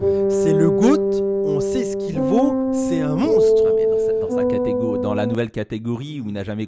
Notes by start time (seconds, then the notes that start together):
0.00 G3
2.15 C4
3.23 A3
4.29 B3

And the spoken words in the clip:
c'est le GOAT, on sait ce qu'il vaut, c'est un monstre. Ah, mais dans sa, dans sa catégorie, dans la nouvelle catégorie où il n'a jamais